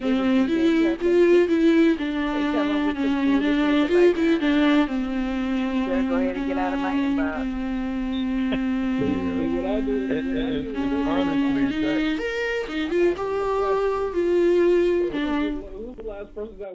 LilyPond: \new Staff \with { instrumentName = "viola" } { \time 4/4 \tempo 4 = 123 c'4 e'4 f'4 e'4 | d'2 cis'4 d'4 | f'8 e'8 d'4 c'2~ | c'4 cis'2 c'4~ |
c'1~ | c'2 cis'2 | dis'4 ais'4 dis'8 f'8 g'4~ | g'4 f'2 d'4 | }